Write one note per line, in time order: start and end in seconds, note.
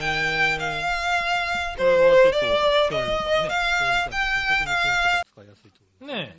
0.00 0.58 G5
0.59 1.75 F5
1.77 2.32 C5
2.32 2.90 D5
2.91 3.49 D#5
3.49 4.07 F5
4.11 4.65 G5
4.65 5.23 F5